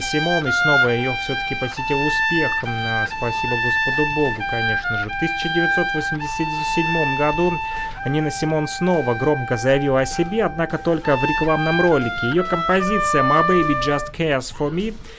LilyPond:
\new Staff \with { instrumentName = "oboe" } { \time 4/4 \tempo 4 = 136 g''4 f''4 g''2 | a''2 g''4 a''4~ | a''2 g''4 f''8 g''8~ | g''2 a''2~ |
a''2 g''2~ | g''1~ | g''4 a''4 g''4 f''4 | e''4 d''2. | }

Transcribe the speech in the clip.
Симон, и снова ее все-таки посетил успех. Э, Спасибо Господу Богу, конечно же. В 1987 году Нина Симон снова громко заявила о себе, однако только в рекламном ролике. Ее композиция «My Baby Just Cares For Me»